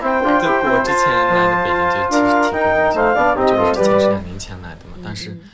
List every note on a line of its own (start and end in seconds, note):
0.00 0.22 C4
0.00 0.21 E4
0.00 2.11 C5
0.00 0.85 G5
0.23 0.42 D4
0.23 0.44 F4
0.42 0.63 E4
0.42 0.64 G4
0.63 0.84 C4
0.63 0.85 E4
0.85 1.27 F4
0.85 2.52 F4
0.85 2.10 A5
1.28 1.67 F3
1.67 2.08 F4
2.09 2.51 D4
2.09 2.94 A#4
2.09 2.52 F5
2.52 3.14 D#4
2.52 2.93 D#4
2.52 2.94 G5
2.93 3.14 A3
2.93 3.15 C5
2.93 3.36 F5
3.15 3.36 B3
3.15 3.35 D4
3.15 3.35 D5
3.35 3.77 C4
3.35 3.56 D#4
3.35 3.56 G4
3.35 3.75 D#5
3.56 3.75 F4
3.56 3.75 A4
3.75 4.22 G3
3.75 4.17 G4
3.75 4.17 B4
3.75 4.16 D5